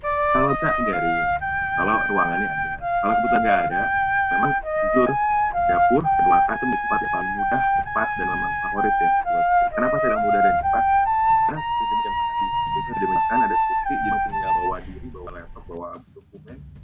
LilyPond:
\new Staff \with { instrumentName = "flute" } { \time 4/4 \tempo 4 = 130 d''4 dis''4 f''4 g''4~ | g''2 f''2 | g''2 dis''4 gis''4 | f''4 g''4 gis''2 |
g''4 gis''2 g''4 | f''4 dis''4 f''4 g''4 | a''4 ais''2. | a''2 g''4 a''4 | }